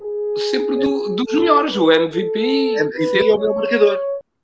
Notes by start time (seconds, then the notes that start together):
0.00 G#4
1.25 A4
1.68 B4
2.11 A4
2.94 B4
3.36 C#5